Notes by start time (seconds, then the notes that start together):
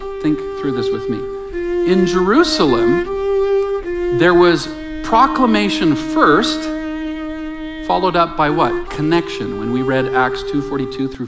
0.00 G4
1.52 F4
2.32 D#4
2.66 F4
3.05 G4
3.84 F4
4.60 D#4
8.46 F4
8.86 G4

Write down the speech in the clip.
think through this with me. In Jerusalem, there was proclamation first followed up by what? Connection. When we read Acts 2:42 through